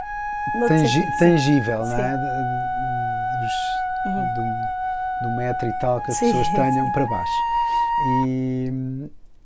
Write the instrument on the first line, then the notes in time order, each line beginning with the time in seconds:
flute
0.00 G#5
1.78 F#5
5.91 G#5
7.07 A#5